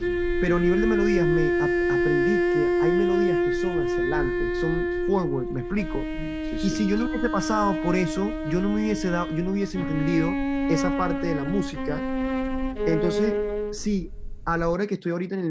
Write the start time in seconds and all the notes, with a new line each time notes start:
0.00 F4
5.76 D#4
9.73 C#4
11.74 C4
12.75 G#3